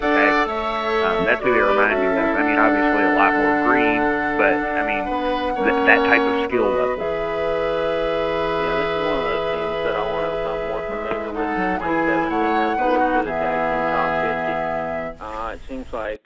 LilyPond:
<<
  \new Staff \with { instrumentName = "flute" } { \time 4/4 \tempo 4 = 127 fis''4 e''2 d''4 | e''4 fis''2.~ | fis''1~ | fis''4.~ fis''16 dis''4 e''4~ e''16~ |
e''1~ | e''1 | fis''4 gis''4 fis''2 | e''1 | }
  \new Staff \with { instrumentName = "oboe" } { \time 4/4 d''4 cis''2 b'4 | a'1~ | a'2~ a'8. b'4 cis''16~ | cis''4.~ cis''16 b'2~ b'16~ |
b'1~ | b'1 | a'4 gis'4 cis''4 b'8 fis'8 | gis'1 | }
  \new Staff \with { instrumentName = "clarinet" } { \time 4/4 a'2. fis'8 g'8 | fis'8 e'8 d'2.~ | d'2.~ d'8. cis'16~ | cis'4.~ cis'16 fis'4 gis'4~ gis'16~ |
gis'1~ | gis'1 | dis'4 e'2 dis'4 | b1 | }
  \new Staff \with { instrumentName = "bassoon" } { \time 4/4 d'4 a2 b4 | cis'4 d'2 d4~ | d4.~ d16 d'4 b4 ais16~ | ais4.~ ais16 b4 e4~ e16~ |
e1~ | e2. gis4~ | gis8 fis8 e4 a4 b4 | e1 | }
>>